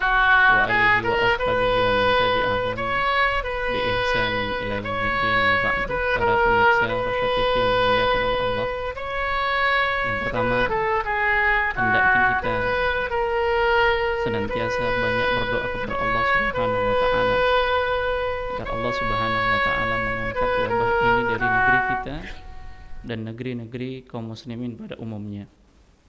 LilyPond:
\new Staff \with { instrumentName = "oboe" } { \time 4/4 \tempo 4 = 87 fis'4 gis'8 ais'8 b'2 | cis''4 b'2 cis''4~ | cis''8 b'8 ais'4 b'2~ | b'4 cis''2 b'8 a'8 |
gis'4 fis'4 b'4 ais'4~ | ais'4 b'2 cis''4 | b'2. cis''4~ | cis''4. b'8 ais'4 fis'4 | }